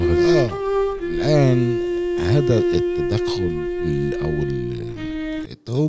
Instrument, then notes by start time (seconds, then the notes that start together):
viola
0.00 F4
0.49 G4
1.00 F4
4.95 D#4